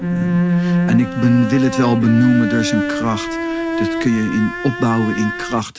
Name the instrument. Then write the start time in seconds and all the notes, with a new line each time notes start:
cello
0.00 F3
0.99 C4
2.04 D4
3.06 E4
4.05 F4